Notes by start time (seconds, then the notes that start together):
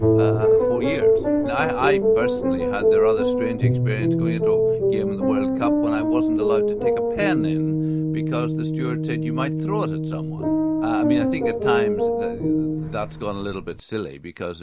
0.00 A2
0.39 A3
0.59 B3
0.82 C#4
0.99 A3
1.23 D4
1.42 C#4
1.58 B3
1.81 G3
2.01 A3
2.20 B3
2.41 C4
2.59 B3
2.81 A3
3.17 B3
3.61 B2
3.99 E3
4.39 A3
4.79 G3
5.20 C4
5.61 D4
5.99 D#4
6.38 G#3
6.80 A#3
7.17 D#3
10.41 D#4
11.01 D4
11.19 C4
11.41 A#3
11.59 G#3
11.97 A#3
12.40 D#3